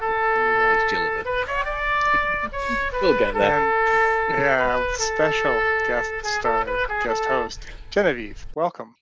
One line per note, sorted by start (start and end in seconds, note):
0.00 1.25 A4
1.25 1.45 B4
1.47 1.64 C#5
1.64 2.48 D5
2.52 2.92 C#5
2.92 3.33 B4
3.33 4.58 A4
4.58 4.98 B4
4.98 6.23 A4
6.23 6.43 G#4
6.43 6.64 A4
6.66 6.87 B4
6.88 7.08 G#4
7.08 7.49 A4